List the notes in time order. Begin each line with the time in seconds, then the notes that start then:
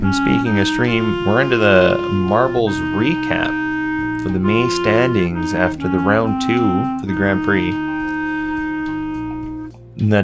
0.01 C#4
0.45 D#4
0.86 F4
2.64 D#4
4.40 F4
5.31 D#4
5.76 C#4
6.18 C4
7.04 D#4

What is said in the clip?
and speaking of stream, we're into the marbles recap for the May standings after the round two for the Grand Prix the